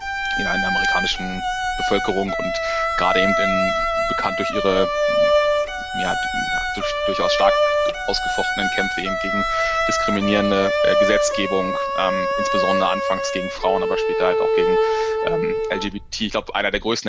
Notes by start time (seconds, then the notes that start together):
0.00 G5
1.14 F#5
2.27 E5
4.53 D5
5.67 F#5
6.80 D5
7.93 F#5
9.05 E5
10.20 D5
11.30 C#5
13.61 A4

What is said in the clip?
ja, in der amerikanischen Bevölkerung und gerade eben in, bekannt durch ihre ja, ja durch, durchaus stark ausgefochtenen Kämpfe eben gegen diskriminierende äh, Gesetzgebung, ähm, insbesondere anfangs gegen Frauen, aber später halt auch gegen ähm, LGBT. Ich glaube, einer der größten